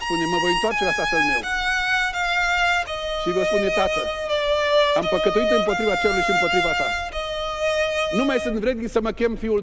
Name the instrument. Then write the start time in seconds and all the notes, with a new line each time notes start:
violin
0.00 A#5
0.70 G#5
1.43 F#5
2.13 F5
2.86 D#5
4.29 D5
5.02 D#5
5.68 F5
7.12 D#5